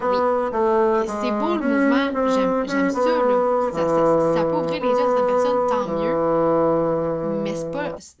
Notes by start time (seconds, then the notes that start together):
0.00 B3
0.52 A3
1.06 G#3
1.59 C#4
2.13 C4
2.66 C#4
2.93 B3
3.72 E3
4.79 B3
5.85 E3